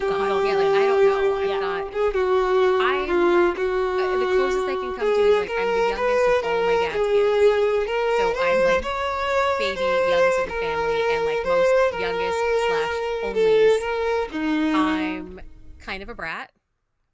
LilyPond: \new Staff \with { instrumentName = "violin" } { \time 4/4 \tempo 4 = 126 g'1 | gis'8 fis'2 f'4 fis'8~ | fis'2~ fis'8 gis'4 ais'8~ | ais'8 b'4 ais'4 gis'4.~ |
gis'8 ais'4 c''4 cis''4.~ | cis''8 c''4. ais'2 | c''4 ais'2. | a'4 ais'4 dis'2 | }